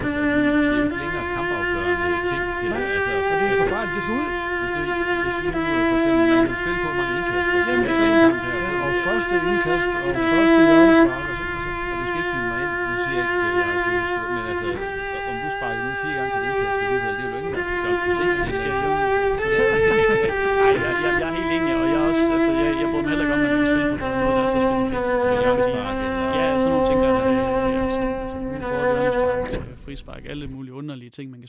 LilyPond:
\new Staff \with { instrumentName = "cello" } { \time 4/4 \tempo 4 = 65 d'4 f'2 g'4 | f'2 e'4 f'4~ | f'8 e'8 f'2 e'4 | f'1 |
g'2. f'4 | g'4 a'4 g'8 f'8 e'4~ | e'4 d'4 c'4 b4 | c'2. b4 | }